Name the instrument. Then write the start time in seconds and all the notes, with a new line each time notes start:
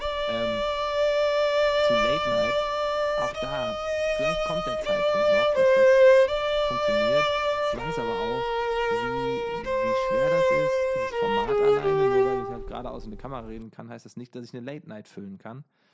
violin
0.00 D5
3.34 D#5
4.85 D5
5.55 C5
6.27 D5
7.78 A#4
9.64 C5
11.10 A#4
11.47 G#4
11.82 G4